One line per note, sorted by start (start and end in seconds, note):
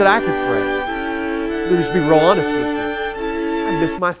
0.00 0.88 B3
0.00 0.83 D4
0.00 0.86 G4
0.00 1.49 G5
0.86 1.49 C#4
0.86 1.90 E4
0.86 3.99 A4
1.49 3.16 D4
1.49 2.74 F#5
1.91 3.16 D4
2.74 3.14 G5
3.14 3.99 C#4
3.14 3.99 E4
3.14 3.97 A5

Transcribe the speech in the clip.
that I could pray. Let me just be real honest with you. I miss my